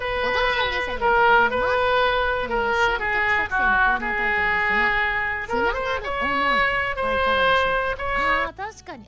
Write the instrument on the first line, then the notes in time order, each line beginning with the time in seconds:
oboe
0.00 B4
1.00 A#4
1.50 B4
2.49 A#4
2.99 G#4
3.50 F#4
4.00 G#4
5.48 A#4
5.73 C5
6.03 C#5
6.96 C5
7.98 C#5